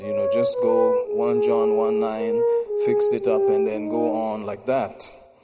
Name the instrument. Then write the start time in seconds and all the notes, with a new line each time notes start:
horn
0.00 C#5
0.52 B4
1.04 G#4
2.16 A#4
2.66 G#4
3.18 G4
3.72 D#4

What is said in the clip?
you know, just go 1 John 1 9, fix it up, and then go on like that.